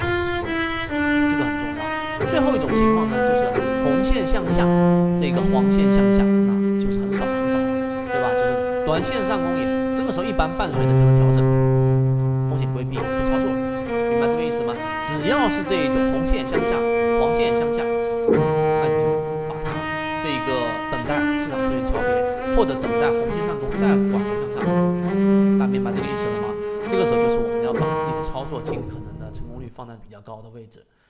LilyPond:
\new Staff \with { instrumentName = "double bass" } { \time 4/4 \tempo 4 = 67 f'8 e'8 d'4 dis'8 c'8 a8 b8 | c'4 f4 g2 | c'4 b4 c'2 | c2~ c8 c'4 ais8~ |
ais8 dis'8 d'8 c'4 ais4.~ | ais8 dis4. dis'4. d'8 | c'8 b8 c'8 ais8 gis8 g8 gis8 f8 | g4 gis4 ais4 dis4 | }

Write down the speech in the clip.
止盈，这个很重要。最后一种情况呢，就是红线向下，这个黄线向下，那就是很少很少了，对吧？就是短线上攻也，这个时候一般伴随的就是调整，风险规避不操作，明白这个意思吗？只要是这一种红线向下，黄线向下，那你就把它这个等待市场出现超跌，或者等待红线上攻再拐头向上，大家明白这个意思了吗？这个时候就是我们要把自己的操作尽可能的成功率放在比较高的位置。